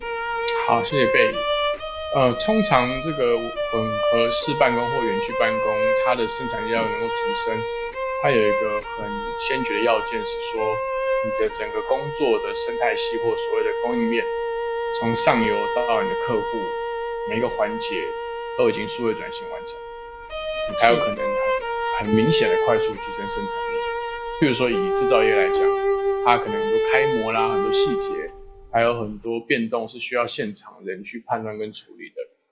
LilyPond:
\new Staff \with { instrumentName = "violin" } { \time 4/4 \tempo 4 = 68 ais'4 c''8 d''8 dis''2 | d''4 ais'4 c''4 ais'4~ | ais'4 c''4 ais'2 | c''4 ais'2.~ |
ais'1~ | ais'2. dis''8 d''8 | c''8 ais'8 a'4 ais'2 | g'2 a'4 g'4 | }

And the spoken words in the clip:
好，谢谢贝。呃，通常这个混合式办公或远距办公，它的生产力要能够提升，它有一个很先决的要件是说，你的整个工作的生态系或所谓的供应链，从上游到你的客户，每一个环节都已经数位转型完成，你才有可能很很明显的快速提升生产力。譬如说以制造业来讲，它可能很多开模啦，很多细节。还有很多变动是需要现场人去判断跟处理的，